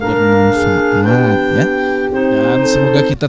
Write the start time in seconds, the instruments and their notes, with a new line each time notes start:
0.00 tuba A#3, clarinet D4 F5, horn A#4
0.54 horn G#4
1.04 tuba B3, horn G4, clarinet G5
2.11 tuba C4, clarinet D#4 C5
2.61 horn A4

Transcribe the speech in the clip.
bermanfaat ya. Dan semoga kita